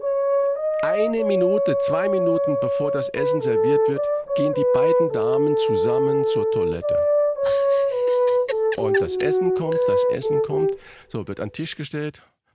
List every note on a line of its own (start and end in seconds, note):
0.00 0.56 C#5
0.56 1.12 D#5
1.16 3.14 C#5
3.14 3.40 B4
3.40 3.95 A4
3.95 4.23 D5
4.26 4.54 C#5
4.54 5.09 B4
5.09 6.79 A4
6.81 7.36 D5
7.36 7.91 C#5
7.91 8.47 B4
8.48 8.77 A4
8.78 9.05 G4
9.05 9.62 F#4
9.63 10.19 B4
10.21 10.49 A4
10.49 10.77 G4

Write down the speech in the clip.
Eine Minute, zwei Minuten bevor das Essen serviert wird, gehen die beiden Damen zusammen zur Toilette. Und das Essen kommt, das Essen kommt, so wird an den Tisch gestellt.